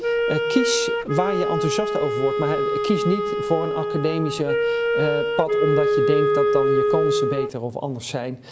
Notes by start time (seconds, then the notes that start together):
0.00 A#4
1.06 G#4
4.44 A#4
5.45 G#4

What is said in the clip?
eh, kies waar je enthousiast over wordt. Maar kies niet voor een academische eh, pad omdat je denkt dat dan je kansen beter of anders zijn.